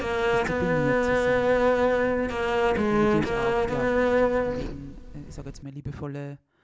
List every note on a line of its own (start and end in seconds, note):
0.00 0.46 A#3
0.47 2.29 B3
2.29 2.75 A#3
2.77 3.22 G#3
3.24 3.68 A#3
3.68 4.60 B3